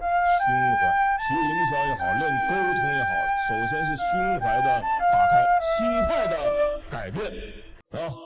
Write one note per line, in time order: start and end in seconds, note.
0.00 0.39 F5
0.39 1.17 G5
1.17 1.97 A5
1.98 3.98 G5
3.98 4.38 F5
4.40 4.80 G5
4.81 4.99 A5
4.99 5.59 F5
5.59 6.39 E5
6.41 6.81 D5